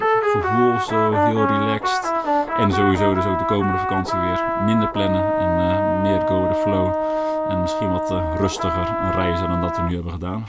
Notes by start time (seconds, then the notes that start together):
0.00 A4
0.22 G#4
0.43 F#4
0.89 E4
1.12 D4
1.35 C#4
1.82 F#4
2.04 E4
2.24 D4
2.48 E4
2.72 F#4
2.95 D#4
3.14 E4
3.59 F#4
4.07 E4
4.94 D#4
8.58 E4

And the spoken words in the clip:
gevoel. Zo heel relaxed. En sowieso dus ook de komende vakantie weer minder plannen. En eh, meer go with the flow. En misschien wat eh, rustiger reizen dan dat we nu hebben gedaan.